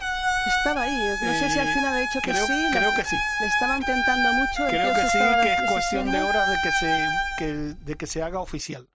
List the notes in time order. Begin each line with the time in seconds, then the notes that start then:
0.00 F#5
0.76 G#5
2.27 G5
3.04 G#5
3.80 G5
4.55 F5
6.05 G5